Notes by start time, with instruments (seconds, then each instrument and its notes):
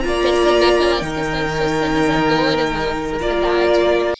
0.00 cello A#3, viola F4, violin A#5
0.07 violin D5
0.99 cello D#3, viola D#4, violin A#4 G5
3.19 cello A#3, viola F4, violin D5